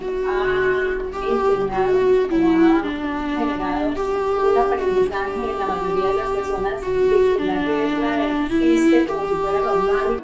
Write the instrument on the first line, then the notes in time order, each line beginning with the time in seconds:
viola
0.01 F#4
1.12 G4
1.72 F#4
2.29 E4
2.83 D4
3.96 G4
4.79 F#4
5.13 G4
6.82 F#4
7.38 D4
8.50 E4
9.07 G4